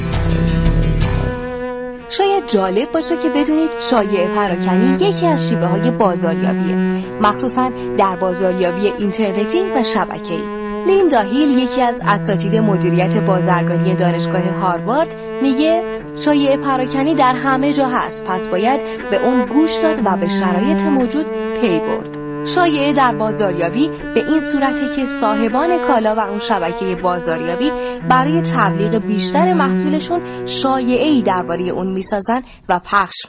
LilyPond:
\new Staff \with { instrumentName = "cello" } { \time 4/4 \tempo 4 = 60 e4 b4 ais4 b8 ais8 | gis8 fis8 e4 fis4 b,4 | b4 a4 gis4 b4 | e2. a4 |
d2 a4 b8 a8 | g4 a4 d2 | d'4 cis'8 b8 ais4 b4 | e4 fis4 b,2 | }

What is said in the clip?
شاید جالب باشه که بدونید شایعه پراکنی یکی از شیوه های بازاریابیه. مخصوصا در بازاریابی اینترنتی و شبکه‌ای. لیندا هیل یکی از اساتید مدیریت بازرگانی دانشگاه هاروارد میگه شایعه پراکنی در همه جا هست پس باید به اون گوش داد و به شرایط موجود پی برد. شایعه در بازاریابی به این صورته که صاحبان کالا و اون شبکه بازاریابی برای تبلیغ بیشتر محصولشون شایعه درباره اون می‌سازن و پخش